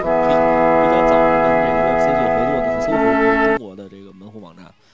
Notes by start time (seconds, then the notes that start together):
0.00 E3 B3 G#4 E5
2.87 A3 C#4 A4